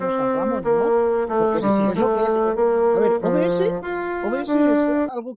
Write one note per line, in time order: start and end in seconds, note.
0.00 0.62 C4
0.64 1.27 A#3
1.28 1.60 A3
1.61 1.93 G3
1.95 2.55 A3
2.55 3.19 A#3
3.21 3.81 F3
3.81 4.45 F4
4.46 5.09 D4